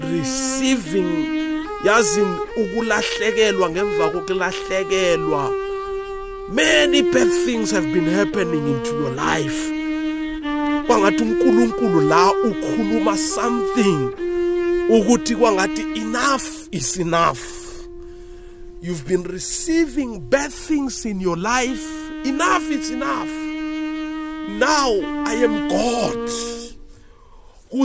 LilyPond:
\new Staff \with { instrumentName = "viola" } { \time 4/4 \tempo 4 = 72 c'4 dis'4 gis'4 ais'4~ | ais'8 gis'8 g'2. | f'4 dis'4 ais4 dis'4~ | dis'8 d'8 dis'8 f'8 g'4 dis'4 |
g'4 f'4 dis'2 | f'1~ | f'2 dis'2~ | dis'2 d'4 ais4 | }